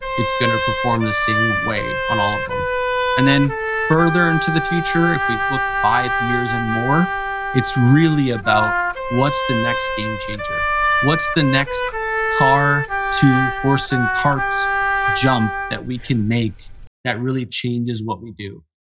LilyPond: \new Staff \with { instrumentName = "oboe" } { \time 4/4 \tempo 4 = 121 c''2 d''4. c''8~ | c''4 b'2 a'4 | g'1~ | g'1~ |
g'4 f'4 c''2~ | c''4 d''2 c''8 b'8 | a'2 g'2 | fis'4 g'2. | }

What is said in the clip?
it's going to perform the same way on all of them. And then further into the future, if we look five years and more, it's really about what's the next game changer? What's the next car to force and cart jump that we can make that really changes what we do.